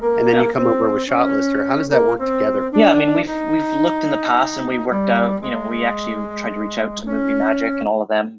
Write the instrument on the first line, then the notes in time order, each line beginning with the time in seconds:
bassoon
0.00 A#3
0.55 C4
1.07 C#4
1.90 A#3
2.18 C4
2.71 D4
3.26 D#4
4.90 G3
5.41 G#3
7.04 C#4